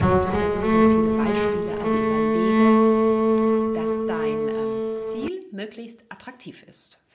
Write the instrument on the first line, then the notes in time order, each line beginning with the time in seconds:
double bass
0.00 F#3
0.33 G#3
0.62 A3
1.24 G#3
1.84 A3